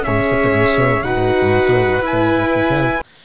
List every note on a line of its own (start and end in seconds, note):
0.00 1.00 C#4
0.00 1.04 G#4
0.00 1.02 E5
0.06 1.03 C#5
1.02 2.01 D#4
1.02 2.01 F#4
1.02 3.02 B4
1.02 2.02 F#5
2.01 3.01 E4
2.01 3.02 G#5